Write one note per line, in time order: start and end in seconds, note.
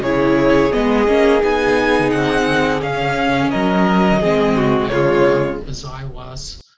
0.00 0.70 C#3
0.00 0.72 E4
0.00 3.50 G#4
0.00 0.72 C#5
0.72 1.07 G#3
0.72 1.07 B3
0.72 1.42 D#5
1.07 1.42 A#3
1.07 1.39 C#4
1.39 2.12 B3
1.39 2.79 D#4
1.39 2.10 G#5
2.10 2.81 C4
2.10 2.80 F#5
2.80 4.20 C#4
2.80 3.51 C#4
2.80 3.50 F5
3.50 4.23 F#3
3.50 4.20 A#4
3.50 4.87 D#5
4.20 4.91 G#3
4.20 4.91 C4
4.20 4.55 G#4
4.55 4.90 F#4
4.87 5.61 C#3
4.87 5.60 G#3
4.87 5.61 F4
4.87 5.57 C#5